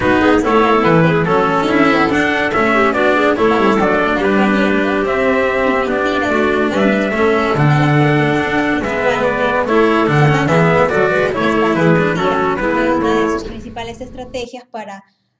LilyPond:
<<
  \new Staff \with { instrumentName = "trumpet" } { \time 4/4 \tempo 4 = 143 b'4 cis''4 b'4 a'4 | e''4 fis''4 e''4 d''4 | cis''4 d''4 b'2 | e''2 d''2 |
e''2 fis''2~ | fis''4 e''4 d''4 cis''4 | fis''4 e''4 d''4 cis''4 | b'4 a'4 b'4 cis''4 | }
  \new Staff \with { instrumentName = "clarinet" } { \time 4/4 fis'8 gis'8 a'4. gis'8 a'4~ | a'2~ a'8 g'8 fis'8 gis'8 | a'2 g'2~ | g'2. fis'4 |
b'4 a'2.~ | a'4 b'2 a'4~ | a'4 gis'4 a'8 b'8 cis''8 a'8 | gis'4 fis'4 e'2 | }
  \new Staff \with { instrumentName = "cello" } { \time 4/4 dis'4 e'2 cis'4 | e'4 d'4 cis'4 d'4 | e'4 d'2. | c'2 d'2~ |
d'4 cis'4 d'2~ | d'4 b2 e'4 | d'8 cis'8 b4 fis'4 e'4~ | e'8 d'8 cis'4 b4 a4 | }
  \new Staff \with { instrumentName = "double bass" } { \time 4/4 b4 a4 e4 fis4 | cis'4 d'4 a4 b4 | a8 g8 fis4 g2 | c'2 b4 a4 |
g4 a4 d2 | d'4 gis2 a4 | d4 e4 fis8 gis8 a4 | e4 fis4 gis4 a4 | }
>>